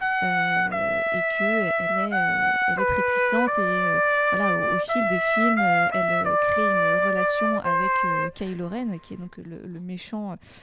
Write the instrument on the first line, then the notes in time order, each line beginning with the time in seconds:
trumpet
0.00 F#5
0.71 E5
2.11 F#5
2.77 B4
3.47 D5
4.88 E5
5.56 F5
5.91 E5
6.24 D5
7.63 C5